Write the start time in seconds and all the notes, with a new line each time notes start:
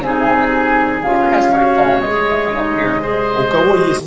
0.00 C4 D#4 G#4 G#5
1.02 C#4 F4 F5
1.52 F#4 C#5
2.00 G#3 G#4 D#5
2.53 D#4
3.01 G#4 C5
3.52 F#4